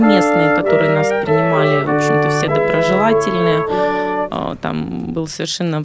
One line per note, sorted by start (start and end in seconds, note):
0.00 0.61 D4
0.00 0.62 A4
0.00 1.22 D5
0.00 0.63 F5
0.61 1.22 G3
0.61 1.26 A#4
0.61 0.95 E5
0.95 1.10 F5
1.10 1.25 G5
1.23 1.84 A3
1.23 1.54 A4
1.23 1.84 C#5
1.23 1.87 E5
1.54 1.84 G4
1.84 2.45 D3
1.84 2.47 F#4
1.84 2.45 A4
1.84 2.47 D5
2.45 3.07 G#3
2.45 3.68 E4
2.45 3.06 B4
2.45 3.09 E5
3.07 3.68 A3
3.07 4.30 A4
3.07 3.70 C#5
3.68 4.31 F#3
3.68 4.29 D4
3.68 4.32 D5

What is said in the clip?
местные, которые нас принимали, в общем-то, все доброжелательные. А, Там был совершенно,